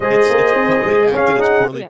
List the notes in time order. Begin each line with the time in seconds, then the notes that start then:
0.00 G#3 G#4 C5 D#5
0.29 A#3
0.54 C4
0.83 G#3
1.12 C#4 G#4 F5
1.38 D#4 F#5